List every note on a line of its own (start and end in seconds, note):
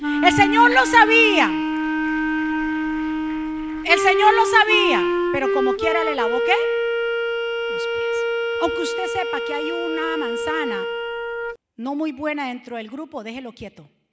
0.00 0.77 D4
0.78 3.85 D#4
3.86 4.63 G4
4.66 5.40 F4
5.40 5.78 G4
5.78 6.16 A4
6.16 11.55 A#4